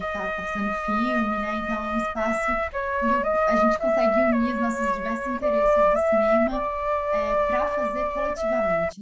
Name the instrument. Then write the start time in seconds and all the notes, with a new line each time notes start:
flute
0.00 D#5
2.15 E5
2.72 C#5
3.23 D#5
3.79 E5
4.32 C#5
5.41 D5
5.95 E5
6.51 D5
8.36 E5